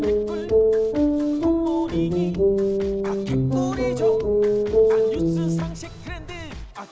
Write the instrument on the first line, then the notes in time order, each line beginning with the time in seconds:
tuba
0.00 G#3
0.49 A3
0.93 D4
1.41 E4
1.92 E3
2.09 F3
2.37 G3
3.27 C3
3.50 C4
3.78 B3
3.98 A3
4.23 G#3
4.71 A3
5.16 E3